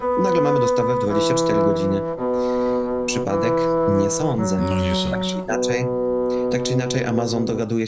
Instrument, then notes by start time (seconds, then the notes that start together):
bassoon
0.00 B3
1.08 E3
2.16 B2
3.27 E3
4.36 F#3
5.45 B2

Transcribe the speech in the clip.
nagle mamy dostawę w 24 godziny. Przypadek? Nie sądzę. No nie Tak sądzę. czy inaczej, tak czy inaczej Amazon dogaduje